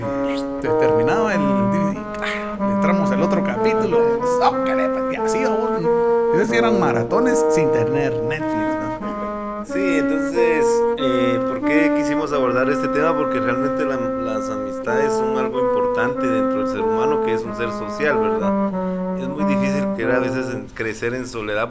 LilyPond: \new Staff \with { instrumentName = "bassoon" } { \time 4/4 \tempo 4 = 93 cis4 dis4 g4 gis4 | g4. a8 ais8 b8 c'4 | a4 ais4 ais,4 dis4~ | dis4 dis'4 gis4 cis'4 |
ais4 c'4 d'4 c'4~ | c'2. a4 | b4 c'4 a4 gis4 | a8 g8 fis4 g4 c4 | }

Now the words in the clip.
y se terminaba el DVD, ah, le entramos al otro capítulo, pues, y así vamos. Esos eran maratones sin tener Netflix, ¿no? Sí, entonces, eh, ¿por qué quisimos abordar este tema? Porque realmente la- las amistades son algo importante dentro del ser humano, que es un ser social, ¿verdad? Es muy difícil querer a veces en- crecer en soledad